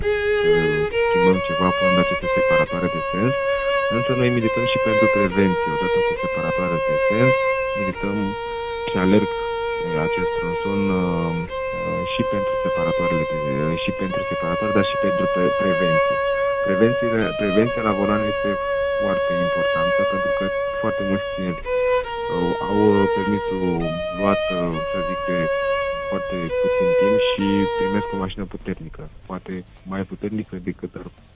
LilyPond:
\new Staff \with { instrumentName = "violin" } { \time 4/4 \tempo 4 = 68 gis'4 ais'8 cis''4 c''8 cis''4~ | cis''4 c''4 ais'4 c''4~ | c''4 ais'2.~ | ais'4 c''2. |
cis''2.~ cis''8 dis''8 | cis''1~ | cis''8 b'8 ais'2 dis''4 | cis''2 b'4 ais'4 | }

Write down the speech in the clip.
să schimbăm ceva punând aceste separatoare de sens, însă noi milităm și pentru prevenție. Odată cu separatoare de sens, milităm și alerg acest tronson uh, uh, și pentru separatoarele de, uh, și pentru separatoare, dar și pentru pre- prevenție. Prevenție, prevenția la volan este foarte importantă pentru că foarte mulți tineri uh, au permisul luat, uh, să zic, de foarte puțin timp și primesc o mașină puternică, poate mai puternică decât ar